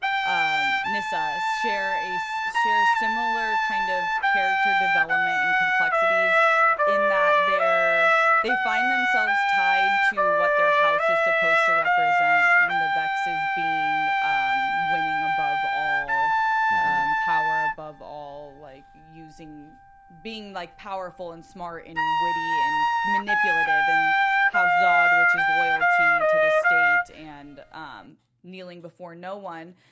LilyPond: \new Staff \with { instrumentName = "trumpet" } { \time 4/4 \tempo 4 = 71 g''4 a''2 ais''8 a''8~ | a''4 g''4 fis''4 e''4 | d''4 e''4 fis''4 g''4 | d''4 e''4 f''4 g''4~ |
g''2. a''4~ | a''4 g''2.~ | g''2 ais''4. gis''8 | g''4 f''4 g''8 f''8 dis''8 f''8 | }